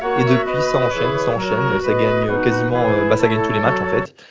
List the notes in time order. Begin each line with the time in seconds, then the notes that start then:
0.00 A#3 F#4 C#5 F#5
0.25 E5
0.45 B3 B4 D#5
0.90 E3 G#4 C#5
1.35 F#3 F#4 A#4
1.82 B3 B4 D#5
2.26 B2 D#4 F#4 B4
2.71 E3 E4 G#4
3.17 A3 A4 C#5
3.62 F#3 F#4